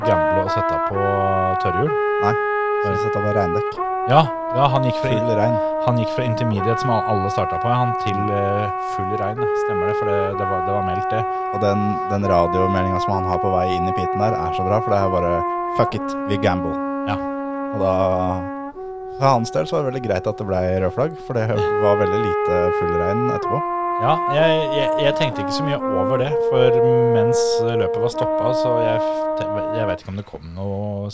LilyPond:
\new Staff \with { instrumentName = "trombone" } { \time 4/4 \tempo 4 = 64 dis'8 e'8 fis'4 gis'2 | fis'8 e'8 dis'2 fis'4~ | fis'2 gis'4 fis'4~ | fis'4 f'4 fis'2 |
f'4 cis'2. | fis'2. gis'4~ | gis'4 f'4 dis'4 cis'8 c'8 | ais2 dis'2 | }